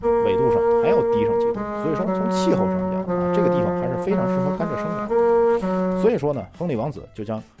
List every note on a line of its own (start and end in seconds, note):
0.02 1.54 A#3
1.54 2.05 G#3
2.05 3.06 F#3
3.06 4.07 F3
4.09 4.58 F#3
4.58 5.08 G#3
5.08 5.59 A#3
5.61 6.09 F#3